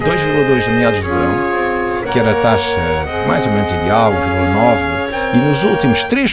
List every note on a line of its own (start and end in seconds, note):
0.00 1.02 G#3
0.00 1.01 G#4
0.00 1.01 C5
0.00 1.01 D#5
1.01 1.51 C#4
1.01 2.04 F4
1.01 2.03 G#4
1.01 2.03 C#5
1.51 2.01 C4
2.04 3.05 A#3
2.04 3.06 A#4
2.04 3.04 C#5
2.04 4.05 F#5
3.04 4.06 C4
3.04 5.10 G#4
3.04 4.06 D#5
4.05 5.09 C#4
4.05 6.11 C#5
4.05 5.07 F5
5.10 5.60 C4
5.10 6.11 A#4
5.10 6.11 G5
5.60 6.11 A#3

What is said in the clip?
2,2% a meados de verão, que era a taxa mais ou menos ideal, 1,9%, e nos últimos 3,